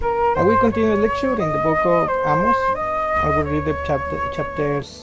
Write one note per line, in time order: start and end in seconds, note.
0.01 0.34 A#4
0.34 0.69 C5
0.71 1.38 C#5
1.38 2.07 D#5
2.07 2.74 C5
2.74 3.43 D#5
3.44 4.82 C#5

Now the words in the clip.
I will continue the lecture in the book of Amos. I will read the chapter chapters